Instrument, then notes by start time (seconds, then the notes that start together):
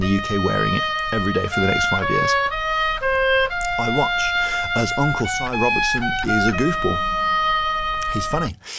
oboe
0.01 D#5
1.50 F5
2.00 C#5
2.50 D#5
3.01 C5
3.49 F5
5.23 F#5
5.52 G#5
6.00 F#5
6.27 F5
6.52 D#5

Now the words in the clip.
the UK wearing it every day for the next five years. I watch as Uncle Si Robertson is a goofball. He's funny,